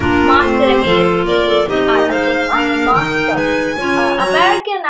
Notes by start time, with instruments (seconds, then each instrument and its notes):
0.00 double bass A#3, clarinet D4 F4, violin A#4
0.40 double bass A3, clarinet C4, violin C5
0.63 clarinet G4
0.85 double bass F3, clarinet F4 A4
1.23 double bass A#3, clarinet A#4, violin D5
1.47 clarinet A4
1.66 double bass C4, clarinet D#4 G4, violin D#5
1.90 double bass A#3
2.08 double bass G#3, clarinet C5, violin F5
2.51 double bass A#3, clarinet D4 A#4
2.94 double bass D#3, clarinet D#4, violin G5
3.34 double bass G#3, clarinet B4, violin G#5
3.77 double bass C#4, clarinet F4 C#5
4.17 double bass F#3, clarinet F#4, violin A#5
4.40 clarinet F4